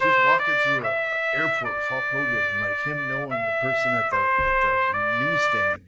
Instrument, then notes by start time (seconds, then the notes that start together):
trumpet
0.00 C5
0.39 D5
0.83 E5
1.64 D5
3.30 E5
4.11 C5
4.93 D5